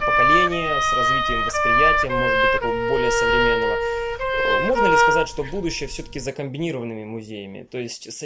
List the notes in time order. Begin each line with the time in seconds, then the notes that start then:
0.00 D5
0.50 D#5
1.53 D5
2.09 C5
2.60 A#4
4.19 C5
4.74 A#4